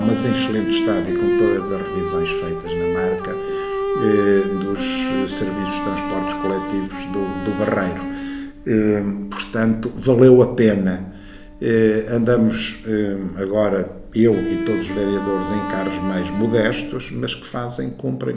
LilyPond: \new Staff \with { instrumentName = "viola" } { \time 4/4 \tempo 4 = 113 c'4 e'4 f'4 g'4~ | g'4 a'4 g'2~ | g'4 c'4 d'2~ | d'4 cis'2. |
d'1~ | d'1~ | d'2. e'4 | d'1 | }